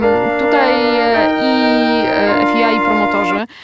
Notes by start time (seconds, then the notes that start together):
0.00 A#3 D4 A#4 F5
1.12 D#4 G5
2.26 D4 F4 F5